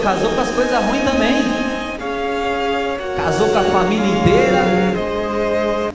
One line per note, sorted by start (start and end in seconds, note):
0.00 2.00 C4
0.00 1.98 D#4
0.00 1.97 D#5
0.00 1.98 G#5
1.98 2.98 C#4
1.98 2.97 G#4
1.98 4.92 C#5
1.98 2.97 F5
2.99 3.95 A#3
2.99 3.97 F#4
2.99 3.96 F#5
3.95 4.44 G#3
3.95 5.91 G#4
3.95 4.94 F5
4.44 4.93 F#3
4.92 5.91 G#3
4.92 5.91 C5
4.92 5.91 D#5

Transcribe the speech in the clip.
casou com as coisas ruins também. Casou com a família inteira,